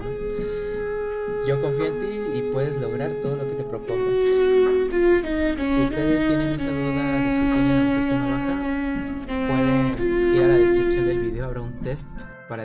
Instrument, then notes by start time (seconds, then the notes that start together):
viola
0.00 G#4
3.88 F#4
4.91 F4
5.23 D#4
5.57 C#4
5.91 D#4
6.58 C#4
9.27 C4
9.98 F4